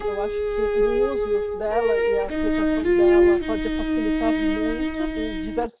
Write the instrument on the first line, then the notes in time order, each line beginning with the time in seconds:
viola
0.00 G#4
1.70 A#4
2.30 D#4
2.84 F4
3.41 D#4